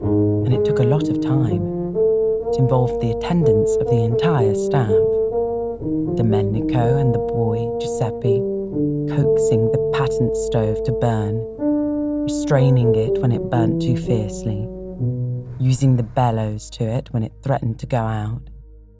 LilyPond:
\new Staff \with { instrumentName = "tuba" } { \time 4/4 \tempo 4 = 124 gis,4 gis4 dis4 f4 | a4 ais2 a4 | ais8 a8 g4 a4 ais4 | dis8 f8 g8 dis8 ais2~ |
ais4 g4 d4 a4~ | a1 | d'2 b8 a8 g8 fis8 | e4 fis2 b,4 | }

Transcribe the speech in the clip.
And it took a lot of time. It involved the attendance of the entire staff. Domenico and the boy, Giuseppe, coaxing the patent stove to burn, restraining it when it burnt too fiercely, using the bellows to it when it threatened to go out,